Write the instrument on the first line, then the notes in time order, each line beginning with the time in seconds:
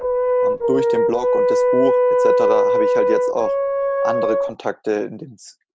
horn
0.00 B4
0.60 A#4
1.13 B4
3.36 C#5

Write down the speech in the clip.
Und durch den Blog und das Buch etc. habe ich halt jetzt auch andere Kontakte, in denen es